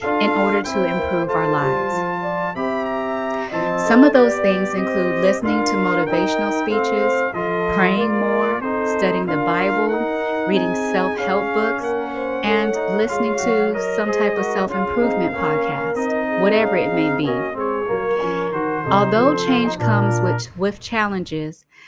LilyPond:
<<
  \new Staff \with { instrumentName = "trumpet" } { \time 4/4 \tempo 4 = 94 f''4 g''4 a''2 | b''8 ais''4 a''4 d''4 dis''8~ | dis''8 f''4 g''4 f''4 dis''8~ | dis''8 d''4 c''4 f''4 fis''8~ |
fis''8 gis''4 f''4 fis''4.~ | fis''8 f''4 dis''4. f''4~ | f''4 dis''4 f''4 dis''8 cis''8~ | cis''4 c''2 ais'4 | }
  \new Staff \with { instrumentName = "horn" } { \time 4/4 a'4 c''2~ c''8 d''8 | e''4. dis''4 d''4 c''8~ | c''8 ais'2 c''4 a'8~ | a'8 ais'4 a'4 ais'4.~ |
ais'8 gis'2 ais'8 c''8 cis''8~ | cis''2 c''8 ais'8 gis'4 | ais'4. gis'4. fis'8 gis'8 | ais'4. a'16 g'16 a'4 f'4 | }
  \new Staff \with { instrumentName = "trombone" } { \time 4/4 f'4 e'4 f'2 | g'4. c'4 g'4.~ | g'8 f'4 dis'4 c'4 f'8~ | f'4. dis'4 f'4 dis'8~ |
dis'4. cis'2~ cis'8 | dis'8 f'8 fis'8 ais'8 gis'8 fis'8 f'8 dis'8 | cis'4 dis'2 cis'8 c'8 | ais8 cis'8 fis'8 dis'8 c'8 f'16 dis'16 d'4 | }
  \new Staff \with { instrumentName = "tuba" } { \time 4/4 d'4 c'8 ais8 a8 g8 f4 | c'4. f8 a8 b4 c'8~ | c'8 d'4 dis'4 a4 f8~ | f8 ais4 c'4 d'4 dis'8~ |
dis'8 c'4 cis'4 ais4 a8~ | a8 gis8 fis4 gis4 cis'8 c'8 | ais4 c'4 cis'8 c'8 ais8 gis8 | fis8 f8 dis8 c8 f4 ais,4 | }
>>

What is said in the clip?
in order to improve our lives. Some of those things include listening to motivational speeches, praying more, studying the Bible, reading self help books, and listening to some type of self improvement podcast, whatever it may be. Although change comes with, with challenges,